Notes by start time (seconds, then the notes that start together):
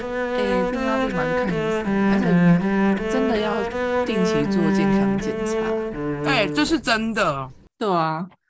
0.00 B3
0.73 C4
1.10 B3
1.50 A3
1.85 G3
2.24 F3
2.60 G3
2.98 A3
3.37 A#3
3.71 B3
4.07 A3
4.44 G3
5.20 A3
5.92 D3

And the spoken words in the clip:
诶，真的要立马去看医生，而且真的要定期做健康检查。哎，这是真的。对啊，